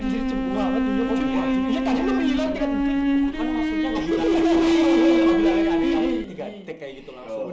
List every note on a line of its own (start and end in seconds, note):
0.00 2.56 C4
2.58 3.31 C#4
3.33 4.06 D#4
4.06 6.24 E4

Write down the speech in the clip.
anjir cepet banget iya iya tadi lu bilang tiga detik. Kok kan maksudnya nggak bilangin. Nggak bilangin ada yang tiga detik kayak gitu langsung.